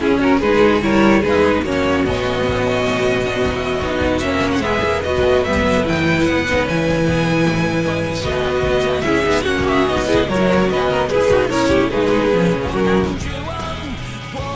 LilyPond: <<
  \new Staff \with { instrumentName = "violin" } { \time 4/4 \tempo 4 = 146 gis'8 ais'8 b'4 cis''4 b'4 | cis''4 dis''2.~ | dis''2~ dis''16 e''8. fis''16 e''8.~ | e''16 dis''4 e''4 g''4 fis''8.~ |
fis''16 gis''2.~ gis''8. | dis''2 e''4 fis''8 e''8 | dis''4 cis''4 dis''4 b'4 | cis''4 b'2 ais'4 | }
  \new Staff \with { instrumentName = "violin" } { \time 4/4 e'8 fis'8 gis'4 ais'4 gis'4 | fis'1~ | fis'2.~ fis'16 b'8.~ | b'1~ |
b'1~ | b'2 gis'4 fis'4~ | fis'8 gis'8 ais'4 b'8 ais'8 gis'4 | ais'8 g'8 gis'2 fis'4 | }
  \new Staff \with { instrumentName = "viola" } { \time 4/4 cis'4 dis'4 e'4 dis'4 | cis'4 b2.~ | b4~ b16 dis'4 cis'4 gis'8.~ | gis'16 fis'4 b4 e'4. dis'16~ |
dis'16 e'2.~ e'8. | fis'2 e'8 dis'8 cis'4 | dis'8 e'8 fis'2 gis'8 fis'8 | e'4 dis'4 cis'2 | }
  \new Staff \with { instrumentName = "cello" } { \time 4/4 cis'4 gis4 g4 gis4 | ais4 b2 b,4~ | b,4~ b,16 b4 ais4 gis8 ais16~ | ais16 b4 g8 fis8 e4 b8.~ |
b16 e2.~ e8. | b2 cis'8 b8 ais4 | b4 fis4 b4 e'8 dis'8 | cis'4 gis4 f8 cis8 fis4 | }
>>